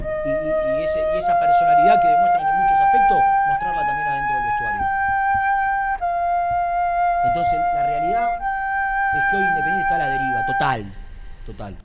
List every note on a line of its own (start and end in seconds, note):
0.00 1.19 D#5
1.19 2.38 F5
2.38 3.57 G5
3.57 4.77 G#5
4.78 5.98 G5
5.99 8.38 F5
8.38 10.78 G5